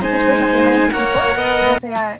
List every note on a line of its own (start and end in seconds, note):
0.00 0.90 G#3
0.00 0.90 D#4
0.00 0.90 C5
0.00 0.91 G#5
0.90 1.35 A#3
0.90 1.78 A#4
0.90 1.37 C#5
0.90 1.78 F#5
1.35 1.78 B3
1.35 1.78 D#5